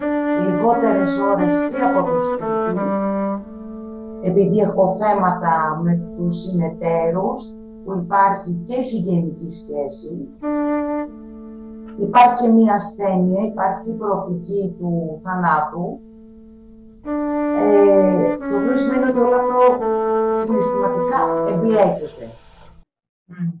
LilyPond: \new Staff \with { instrumentName = "bassoon" } { \time 4/4 \tempo 4 = 88 d'4 cis'4 d'8 cis'8 b8 a8 | g4 a2.~ | a1~ | a2.~ a16 d'8.~ |
d'16 a2.~ a8.~ | a1~ | a4 d'2 cis'4 | b4 a4 b4 e4 | }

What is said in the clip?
λιγότερες ώρες και από το σπίτι, επειδή έχω θέματα με τους συνεταίρους, που υπάρχει και συγγενική σχέση. Υπάρχει και μία ασθένεια, υπάρχει η προοπτική του θανάτου, ε, το οποίο σημαίνει ότι όλο αυτό συναισθηματικά εμπλέκεται.